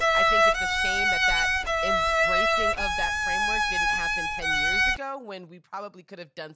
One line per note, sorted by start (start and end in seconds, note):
0.00 0.54 E5
0.54 1.64 F#5
1.66 2.76 E5
2.77 4.41 G#5
4.41 4.96 F#5